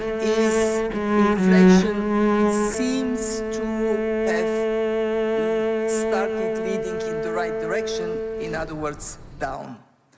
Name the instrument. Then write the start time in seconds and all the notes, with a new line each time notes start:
cello
0.00 A3
0.93 G#3
1.37 F#3
1.82 G#3
2.72 A3